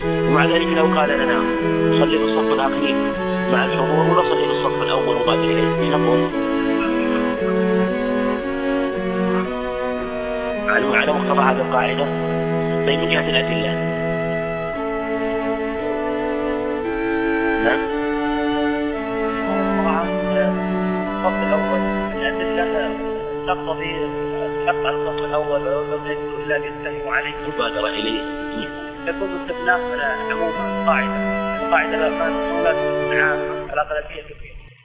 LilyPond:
<<
  \new Staff \with { instrumentName = "violin" } { \time 4/4 \tempo 4 = 57 b'2 cis''2 | b'2 cis''2~ | cis''4 dis''2 e''4~ | e''1 |
g''4 fis''4 e''4 d''8 e''8~ | e''2 fis''2~ | fis''1~ | fis''4 e''4. d''4. | }
  \new Staff \with { instrumentName = "violin" } { \time 4/4 gis'8 fis'8 e'2 a'4~ | a'4 gis'8 fis'8 e'4 fis'4~ | fis'2 gis'2~ | gis'2 a'2~ |
a'1 | b'4 a'2.~ | a'1 | b'2 a'2 | }
  \new Staff \with { instrumentName = "viola" } { \time 4/4 e'4 b8 gis8 a8 cis'8 fis'4~ | fis'4 e'8 d'8 cis'8 b8 a8 b8 | cis'8 ais8 b2.~ | b2 cis'4 d'4 |
e'4 d'4 cis'4 d'4~ | d'4 cis'4 d'2~ | d'1~ | d'2 cis'4 fis'4 | }
  \new Staff \with { instrumentName = "cello" } { \time 4/4 e8 fis8 gis8 e8 a8 gis8 fis8 e8 | d4 e4 a8 gis8 fis8 gis8 | ais8 fis8 b8 ais8 gis8 fis8 e4~ | e2 a4 b4 |
cis'4 d'4 a8 g8 fis4 | g4 a4 d2~ | d2 d'4. cis'8 | b8 a8 g4 a4 d4 | }
>>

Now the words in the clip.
ومع ذلك لو قال لنا صلي في الصف الأخير مع الحضور ولا صلي في الصف الأول وبادر إليه إيش نقول؟ على مقتضى هذه القاعدة؟ طيب من جهة الأدلة؟ نعم. الصف الأول الأدلة تقتضي الحق على الصف الأول ولو لم إلا أن يتهموا عليه. مبادرة إليه. تكون مستثناة من عموم القاعدة. القاعدة ما لازم تكون عامة الأغلبية فيها